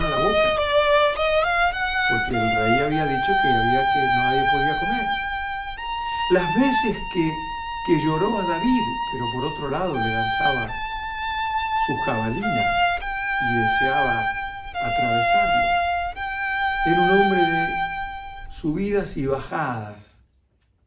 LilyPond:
\new Staff \with { instrumentName = "violin" } { \time 4/4 \tempo 4 = 104 dis''4 d''4 dis''8 f''8 fis''4 | f''4 g''2.~ | g''2 ais''4 a''4 | ais''1~ |
ais''4~ ais''16 g''4~ g''16 a''4.~ | a''4. f''4 g''4.~ | g''4. f''2~ f''8 | g''1 | }